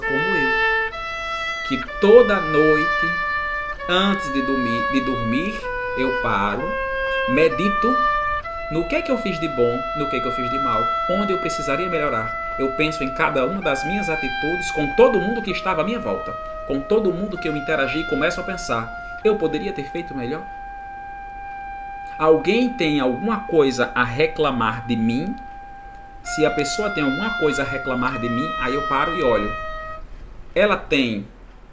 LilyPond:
\new Staff \with { instrumentName = "oboe" } { \time 4/4 \tempo 4 = 64 a'4 e''4 d''2 | cis''2 b'4 c''4 | d''4 e''2.~ | e''2~ e''8 g''4.~ |
g''8 dis''2 f''4.~ | f''8 g''2.~ g''8~ | g''1 | f''2 dis''2 | }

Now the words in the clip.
como eu. Que toda noite, antes de dormir, de dormir eu paro, medito no que, que eu fiz de bom, no que, que eu fiz de mal, onde eu precisaria melhorar. Eu penso em cada uma das minhas atitudes com todo mundo que estava à minha volta, com todo mundo que eu interagi e começo a pensar: eu poderia ter feito melhor? Alguém tem alguma coisa a reclamar de mim se a pessoa tem alguma coisa a reclamar de mim, aí eu paro e olho. Ela tem